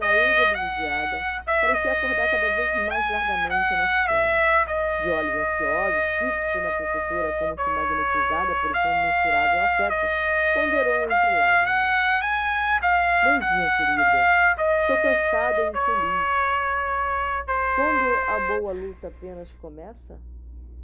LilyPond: \new Staff \with { instrumentName = "trumpet" } { \time 4/4 \tempo 4 = 103 dis''4 fis''4. e''8 dis''4~ | dis''4 gis''4 fis''4 e''4 | dis''1~ | dis''4 cis''2 f''4~ |
f''4 dis''2 f''4 | fis''4 gis''4 f''4 fis''4 | f''4 dis''2 cis''4~ | cis''2 c''2 | }